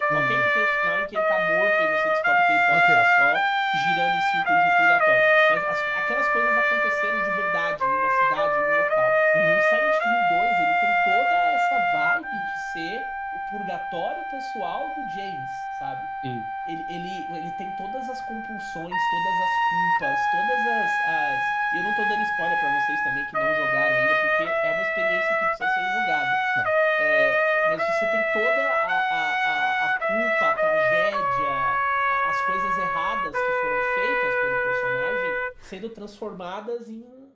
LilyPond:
\new Staff \with { instrumentName = "trumpet" } { \time 4/4 \tempo 4 = 54 d''4 dis''4 f''4 g''4 | f''8 dis''8 d''2 c''8 d''8 | dis''4 f''2 g''4~ | g''1~ |
g''4 ais''4 gis''2~ | gis''4 dis''4 e''4 fis''4 | dis''4 e''4 fis''4 e''8 dis''8 | cis''2 b'2 | }